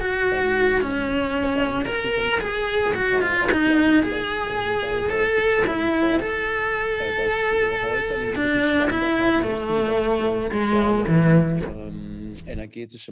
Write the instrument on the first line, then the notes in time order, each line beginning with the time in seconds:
cello
0.00 F#4
0.81 C#4
1.85 A#4
2.40 G#4
2.94 F#4
3.22 F4
3.51 D#4
4.03 G#4
5.09 A4
5.66 E4
6.19 A4
8.35 D4
8.90 E4
9.42 A3
10.51 G#3
11.07 E3